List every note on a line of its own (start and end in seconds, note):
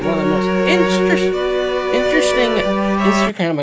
0.00 1.31 F#3
0.00 2.64 F#4
0.00 1.32 A#4
0.00 1.32 C#5
1.31 2.30 B3
1.31 2.97 B4
1.31 2.97 D5
2.30 2.63 A3
2.64 3.29 G3
2.64 3.29 G4
2.97 3.29 C#5
2.97 3.29 E5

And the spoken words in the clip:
one of the most interest, interesting Instagram